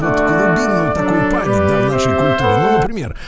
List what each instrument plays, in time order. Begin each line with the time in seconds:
0.00 bassoon D3, clarinet A3, oboe F#4, flute D5
0.95 bassoon F#3, clarinet D4, oboe A4
1.42 bassoon G3, clarinet G4, oboe B4
1.91 bassoon C4, oboe C5, flute E5
2.39 bassoon B3, clarinet A4, flute F#5
2.60 bassoon A3